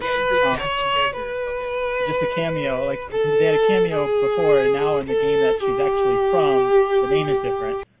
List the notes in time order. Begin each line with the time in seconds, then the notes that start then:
0.00 B4
0.58 C#5
1.12 B4
3.11 A4
3.90 G#4
5.07 A4
5.60 G4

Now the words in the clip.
yeah, it's the Um, exact same character. Okay. just a cameo. Like they had a cameo before, and now in the game that she's actually from, the name is different.